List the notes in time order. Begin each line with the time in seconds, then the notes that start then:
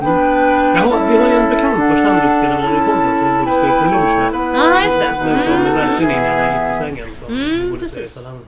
0.00 B3 D4 B4 G5
0.86 C#4 E4 A4 E5
1.75 D4 F#5
2.61 C#4 E4 A5
3.45 B3 B4 G5
3.90 A3 C#5
4.31 B3 B4 F#5
5.16 B2 D#4
5.64 A4
6.01 E3 B3 G#4 E5